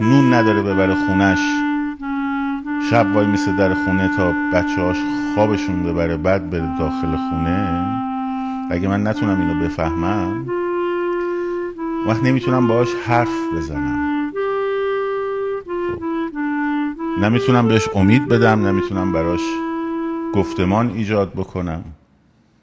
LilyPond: \new Staff \with { instrumentName = "clarinet" } { \time 4/4 \tempo 4 = 92 e'4 d'2 cis'4 | d'1~ | d'2 c'2~ | c'2 d'4 e'4 |
f'2 e'4 f'4 | e'4 d'4 g'2 | f'8 e'8 d'4 e'8 g'8 a'8 d'8 | g'8 f'8 e'2. | }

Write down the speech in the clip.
نون نداره ببره خونش شب وای میسه در خونه تا بچه هاش خوابشون ببره بعد بره داخل خونه اگه من نتونم اینو بفهمم وقت نمی‌تونم باهاش حرف بزنم. خب. نمی‌تونم بهش امید بدم نمی‌تونم براش گفتمان ایجاد بکنم.